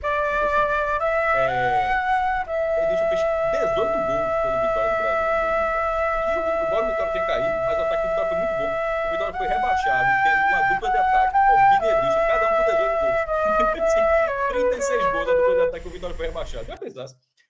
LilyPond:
\new Staff \with { instrumentName = "flute" } { \time 4/4 \tempo 4 = 122 d''2 e''4 fis''4~ | fis''4 e''2.~ | e''1~ | e''1~ |
e''2. fis''4 | g''2 fis''4 g''4 | e''2. dis''4 | e''4 cis''8 b'8 cis''4 b'4 | }